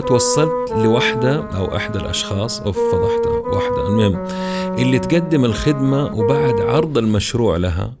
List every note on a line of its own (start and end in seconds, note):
0.00 0.68 B3
0.68 1.36 A3
1.36 2.74 G#3
2.74 3.42 A#3
3.42 4.11 B3
4.12 5.46 F#3
5.46 6.15 G#3
6.17 6.86 A#3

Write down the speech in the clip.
توصلت لوحدة أو أحد الأشخاص أوف فضحتها واحدة. المهم اللي تقدم الخدمة وبعد عرض المشروع لها